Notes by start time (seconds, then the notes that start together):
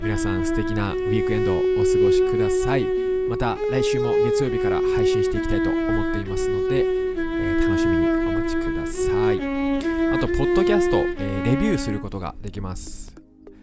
0.00 E4
0.89 F#4
3.56 G#4
4.45 F#4
5.33 E4
6.26 F#4
7.15 E4
8.93 F#4
9.38 C#4
9.83 E4
10.26 F4
11.16 C#4